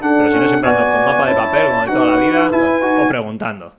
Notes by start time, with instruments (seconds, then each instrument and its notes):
0.00 tuba D4, trombone D4, horn A4, trumpet F#5
0.30 trombone C#4
0.63 tuba B3, trombone F#4, horn D5, trumpet G#5
1.23 tuba C#4, trombone E4, horn C#5, trumpet A5
1.86 tuba D#4, trombone F#4, horn B4, trumpet F#5
2.50 trombone E4, tuba E4, trumpet G#5
2.80 tuba D#4, trombone F#4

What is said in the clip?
Pero si no, siempre ando con mapa de papel, como de toda la vida, Claro. o preguntando.